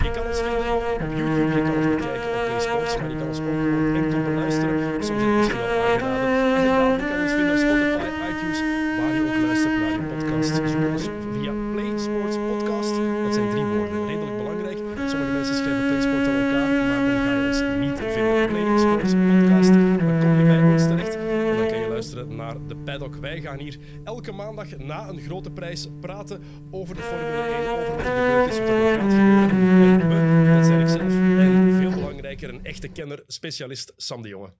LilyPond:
\new Staff \with { instrumentName = "cello" } { \time 4/4 \tempo 4 = 60 ais4 dis4 ais4 dis4~ | dis4 gis8 ais8 c'4 d'4 | dis'2 dis4 gis4~ | gis2. cis'4~ |
cis'2 a8 gis8 fis4 | e4 a4 d2~ | d2. ais4 | b8 a8 g8 fis8 e4 fis4 | }